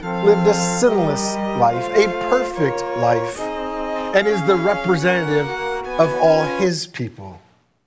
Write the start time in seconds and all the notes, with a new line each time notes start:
0.00 F3 C4 A4 F5
0.84 G3 G4 A#4 D#5
1.65 A3 F4 C5 F5
2.50 A#3 A#4 C#5
3.32 C4 D#4 G#4 D#5
4.17 C#4 F5
4.99 A#3 A#4 F#5
5.42 F#4
5.84 B3 B4 G#5
6.24 C#4 F4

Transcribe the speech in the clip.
lived a sinless life, a perfect life, and is the representative of all his people.